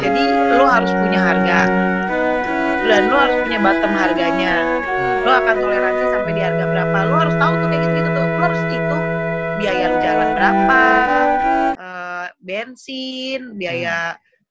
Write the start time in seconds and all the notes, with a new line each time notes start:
0.00 C#4 G#4 F5
0.70 F#3 A#4 F#5
2.07 B3 D#4 B4
2.44 C#4 E4
2.78 D#4 F#4
3.11 B3 D#4
3.47 E4 G#5
3.82 D#4
4.16 C#4 C#5
4.48 B3
4.84 A#3 F#4 F#5
5.20 E5
5.55 B3 B4 D#5
6.22 E3 G#4 E5
9.66 B3 D#4 F#5
10.02 A3
10.36 G3 E4 G5
10.71 A3 F#5
11.05 B3 D4 G5
11.40 C#4 E4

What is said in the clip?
Jadi lu harus punya harga dan lu harus punya bottom harganya. Hmm. Lu akan toleransi sampai di harga berapa. Lu harus tahu tuh kayak gitu-gitu tuh. Lu harus hitung biaya lu jalan berapa, eh, bensin, biaya